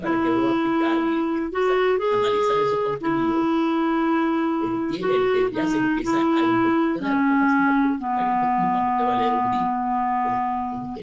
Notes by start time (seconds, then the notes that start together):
0.03 E4
1.52 F#4
1.98 G#4
3.00 E4
4.99 F#4
5.50 D#4
6.03 E4
6.99 C#4
7.98 B3